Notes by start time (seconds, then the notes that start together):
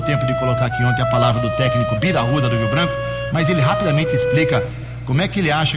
0.00 E5
0.69 F#5
1.00 E5
1.32 D#5
2.00 C#5
3.37 D#5
4.01 B4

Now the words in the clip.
tempo de colocar aqui ontem a palavra do técnico Biraúda do Rio Branco, mas ele rapidamente explica como é que ele acha